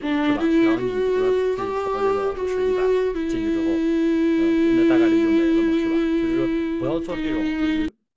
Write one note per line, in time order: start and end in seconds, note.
0.02 0.39 D4
0.39 0.78 E4
0.78 1.56 F#4
1.56 2.35 G4
2.35 3.14 F#4
3.14 7.09 E4
7.10 7.88 D#4